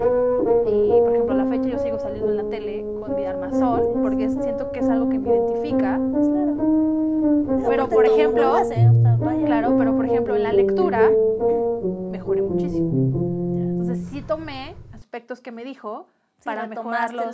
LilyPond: \new Staff \with { instrumentName = "tuba" } { \time 4/4 \tempo 4 = 137 b4 ais8 gis8 ais4 c'4 | cis'4 gis2 cis'4 | c'8 ais8 c'4 cis'4 c'4 | ais4 c'4 d'4 dis'4~ |
dis'8 d'8 c'8 ais8 a4 ais4 | ais,4 dis'8 d'8 c'4 ais8 gis8 | g4 a4 ais4 fis4 | g8 f8 e8 c8 f2 | }